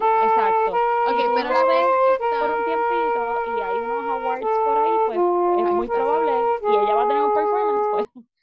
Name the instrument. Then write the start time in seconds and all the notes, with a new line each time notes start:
saxophone
0.00 A4
0.71 A#4
1.47 C5
2.19 A#4
4.40 A4
5.11 F4
5.87 A#4
6.60 G#4